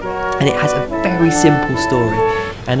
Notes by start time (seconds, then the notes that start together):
0.00 F#3 F#4 A#4 C#5
0.45 B3 B4 D5
0.86 C#4 E4 A4 E5
1.08 F#5
1.19 F#5 G5
1.26 D4
1.70 C#4 E4 A5
2.10 A3 A4 C#5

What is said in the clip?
And it has a very simple story and